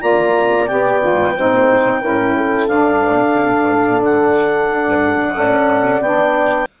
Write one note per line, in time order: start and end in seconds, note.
0.00 0.69 A#3
0.00 0.67 F4
0.00 1.34 D5
0.00 0.67 A#5
0.67 1.38 B3
0.67 1.00 G4
0.67 2.67 G5
1.00 1.34 F4
1.36 2.02 C4
1.36 2.01 D#4
1.36 2.01 C5
2.01 2.67 C#4
2.01 2.68 E4
2.01 2.34 A#4
2.36 5.36 A4
2.67 4.00 D4
2.67 5.34 D4
2.67 4.01 F5
4.00 4.67 D3
4.00 6.01 F#5
4.71 5.35 D4
5.34 6.01 C#4
5.34 6.01 A4
5.34 6.66 D5
6.01 6.66 B3
6.01 6.66 D4
6.01 6.66 G5